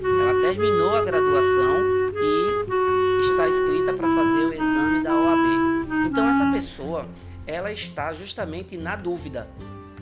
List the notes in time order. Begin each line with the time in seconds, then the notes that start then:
0.00 F#4
0.55 G#4
1.08 F#4
2.11 G#4
2.67 F#4
3.98 E4
4.56 D#4
5.05 E4
5.86 D#4
6.09 C#4